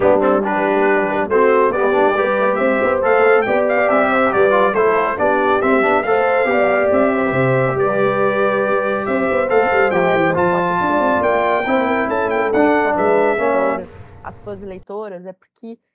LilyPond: <<
  \new Staff \with { instrumentName = "trumpet" } { \time 4/4 \tempo 4 = 139 g'8 a'8 b'2 c''4 | d''2 e''4 f''4 | g''8 f''8 e''4 d''4 c''4 | d''4 e''4 f''2 |
e''2 d''2~ | d''4 e''4 f''4 g''4 | a''2 g''2 | a''8 g''8 fis''4 e''2 | }
  \new Staff \with { instrumentName = "horn" } { \time 4/4 d'4 g'2 fis'4 | g'4 b'4 c''2 | d''4. c''8 b'4 a'4 | g'2 c''4 d''4~ |
d''8 c''16 b'16 c''4 b'2~ | b'4 c''2.~ | c''4 d''2 c''8 ais'8 | a'2 b'4 cis''4 | }
  \new Staff \with { instrumentName = "trombone" } { \time 4/4 b8 c'8 d'2 c'4 | b8 d'8 g'2 a'4 | g'2~ g'8 f'8 e'4 | d'4 c'8 d'8 a'4 g'4~ |
g'1~ | g'2 a'4 g'4 | f'2. e'4~ | e'4 d'2 cis'4 | }
  \new Staff \with { instrumentName = "tuba" } { \time 4/4 g2. a4 | b4 g4 c'8 b8 a4 | b4 c'4 g4 a4 | b4 c'8 b8 a4 b4 |
c'4 c4 g2~ | g4 c'8 b8 a8 g8 f8 e8 | f4 d'8 c'8 ais4 c'4 | cis'4 d'4 gis4 ais4 | }
>>